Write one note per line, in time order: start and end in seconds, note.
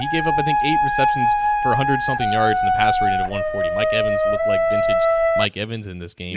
0.00 2.18 G#5
2.18 3.27 F#5
3.29 4.36 D#5
4.36 5.45 E5